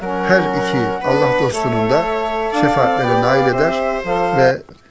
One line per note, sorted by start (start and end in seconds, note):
0.00 1.00 F#3
0.00 1.01 C#4
0.00 1.01 A#4
0.00 1.50 F#5
1.01 1.51 B3
1.01 1.51 D4
1.01 1.51 B4
1.51 2.51 A3
1.51 3.01 A4
1.51 2.51 C#5
1.51 2.52 E5
2.51 2.77 D4
2.51 3.51 D5
2.51 3.02 F5
2.77 3.01 C4
3.01 3.50 B3
3.01 4.03 G4
3.01 3.25 G5
3.25 3.50 F5
3.50 4.00 C4
3.50 4.51 C5
3.50 4.02 E5
4.03 4.51 F3
4.03 4.51 A4
4.03 4.51 F5